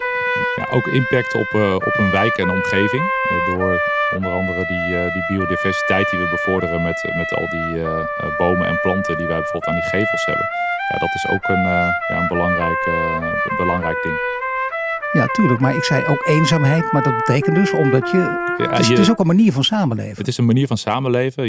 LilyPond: \new Staff \with { instrumentName = "trumpet" } { \time 4/4 \tempo 4 = 100 b'4 c''2 d''4 | b'4 c''4 d''4 e''4~ | e''4 d''2 e''4~ | e''4 d''2. |
e''4. f''8 g''4 f''4 | e''8 d''8 c''4 d''8 c''8 b'4 | c''8 e''8 d''8 c''8 b'4 c''8 b'8 | a'4 g'4 f'4 e'4 | }